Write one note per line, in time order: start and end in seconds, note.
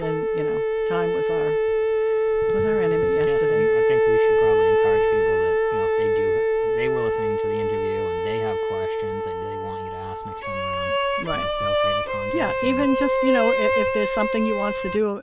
0.00 10.41 A4
10.41 11.25 C#5
11.27 12.06 D5
12.06 14.98 C5